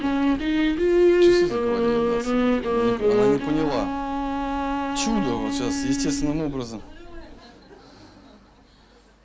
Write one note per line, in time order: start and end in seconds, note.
0.00 0.38 C#4
0.40 0.77 D#4
0.77 1.50 F4
1.50 2.24 A#3
2.24 2.61 B3
2.64 3.00 A#3
3.00 3.37 G#3
3.40 6.40 C#4